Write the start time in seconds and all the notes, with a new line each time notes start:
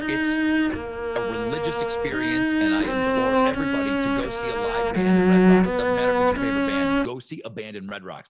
0.00 D#4
0.73 A#3
2.11 D#4
2.86 C4
3.54 C#4
4.24 A#3
4.94 F#3
5.65 B3
6.36 C#4